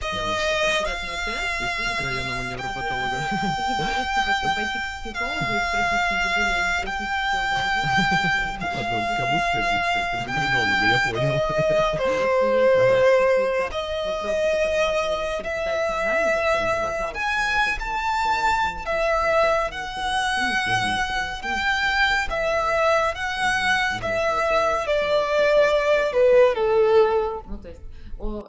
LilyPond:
\new Staff \with { instrumentName = "violin" } { \time 4/4 \tempo 4 = 70 dis''4 f''2 g''4~ | g''2 f''2 | g''2 f''2 | g''4 dis''4 c''2 |
dis''2 e''2 | gis''8. a''4~ a''16 e''4 fis''4~ | fis''4 g''4 e''4 fis''4 | e''4 d''4. b'8 a'4 | }